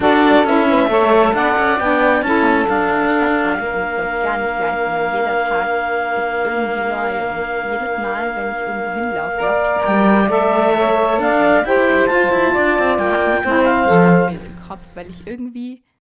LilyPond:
<<
  \new Staff \with { instrumentName = "clarinet" } { \time 4/4 \tempo 4 = 134 d''4 e''2 fis''4 | g''4 a''4 f''2~ | f''1~ | f''1~ |
f''1~ | f''2 g''4 e''4~ | e''4 f''4 g''4 a''4~ | a''4 g''4. f''4. | }
  \new Staff \with { instrumentName = "saxophone" } { \time 4/4 a'4. b'8 cis''4 d''4~ | d''4 a'2. | ais'1~ | ais'1~ |
ais'1~ | ais'4 d''2. | cis''4 d''4 c''2 | d''2 c''2 | }
  \new Staff \with { instrumentName = "saxophone" } { \time 4/4 fis'4 e'4 a'2 | d'4 e'4 d'2~ | d'1~ | d'1~ |
d'1~ | d'4 ais'2 a'4~ | a'2 g'4 f'4~ | f'2 e'4 a'4 | }
  \new Staff \with { instrumentName = "cello" } { \time 4/4 d'4 cis'4 a4 d'8 cis'8 | b4 cis'4 d'2 | ais1~ | ais1~ |
ais1~ | ais2 g4 a4~ | a4 d'4 e'4 f'8 e'8 | d'8 c'8 ais4 c'4 f4 | }
>>